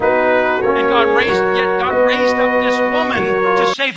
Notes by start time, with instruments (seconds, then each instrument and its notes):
0.00 tuba B3, trombone D#4, horn F#4, trumpet B4
0.61 tuba A#3, trombone C#4, trumpet C#5
0.93 horn G#4
1.21 horn A#4
1.27 tuba F#3, trombone F#4
1.86 tuba B3, horn B4, trumpet D#5
3.12 tuba F#3, horn A#4, trumpet C#5
3.43 trombone F4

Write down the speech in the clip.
And God raised, yet God raised up this woman to save